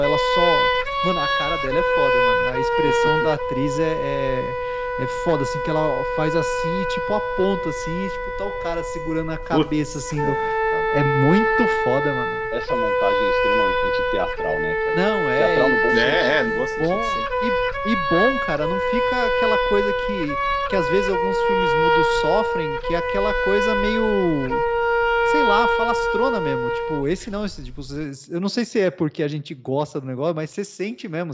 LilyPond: \new Staff \with { instrumentName = "oboe" } { \time 4/4 \tempo 4 = 71 b'4 cis''4 b'4 ais'4 | b'1~ | b'1 | a'2. b'4~ |
b'4 a'2. | cis''8 b'8 cis''4 b'2 | cis''8 b'8 ais'2 b'4~ | b'4 ais'2. | }